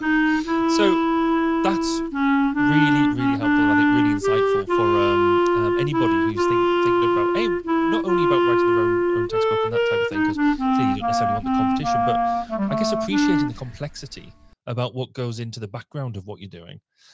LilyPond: \new Staff \with { instrumentName = "clarinet" } { \time 4/4 \tempo 4 = 142 dis'4 e'2.~ | e'4 cis'4 d'4. cis'8 | d'2 g'4 f'4~ | f'2 e'4 f'4~ |
f'2 e'4 f'4~ | f'2 a'4 ais'4 | dis'8 d'8 c'4 ais4 c'4 | ais4. a16 g16 a4 d'4 | }